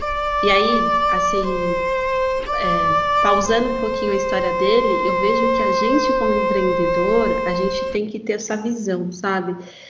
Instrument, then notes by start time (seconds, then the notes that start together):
viola
0.00 D5
1.43 C5
2.46 D5
3.45 C5